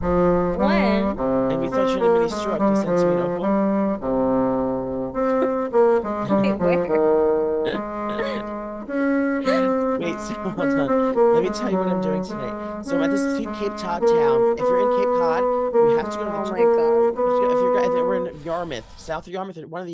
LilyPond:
\new Staff \with { instrumentName = "bassoon" } { \time 4/4 \tempo 4 = 105 f4 g4 c4 c'8 ais8 | gis8 g8 f4 g4 c4~ | c4 c'4 ais8 gis8 g8 f8 | dis4. gis2 cis'8~ |
cis'8 c'4 gis4 cis'8 c'8 ais8 | gis8 fis4 gis4 cis'4 gis8~ | gis8 ais4 b2 ais8 | gis4 ais4 b2 | }